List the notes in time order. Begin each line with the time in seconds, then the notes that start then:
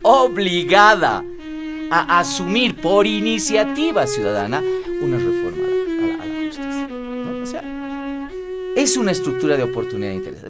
0.01 F4
1.39 D#4
2.05 C#4
2.77 D#4
3.45 C#4
3.77 G#4
4.47 F#4
4.85 F4
5.52 F#4
5.86 E4
6.18 D#4
6.55 C#4
6.88 B3
7.61 C#4
8.29 F#4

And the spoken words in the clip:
obligada a asumir por iniciativa ciudadana una reforma a la, justicia. ¿no? O sea, es una estructura de oportunidad interesante.